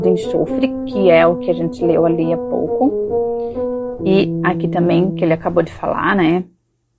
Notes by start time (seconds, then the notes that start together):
0.00 A3
0.23 B3
0.47 C4
0.90 B3
1.80 A#3
2.21 B3
2.67 A#3
2.86 G#3
3.09 A#3
3.54 B3
3.99 E3